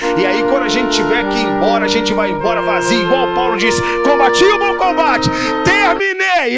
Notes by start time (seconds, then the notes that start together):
0.00 A#3 D4 F4 A#4
0.62 A3
1.20 G3 G4
1.79 A#4
2.39 F3 F4 C5
3.01 A4
3.59 A#3 A#4 D5
4.79 C4 D#4 D#5
5.42 A4